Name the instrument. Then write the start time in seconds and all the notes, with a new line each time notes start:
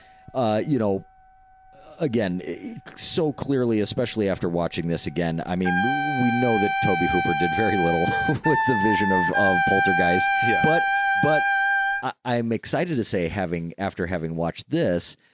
trumpet
0.00 F#5
5.64 G5
8.43 A5
9.33 G5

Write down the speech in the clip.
uh, you know, again, eh, so clearly, especially after watching this again. I mean, we know that Tobe Hooper did very little with the vision of of Poltergeist. Yeah. But but I, I'm excited to say, having after having watched this.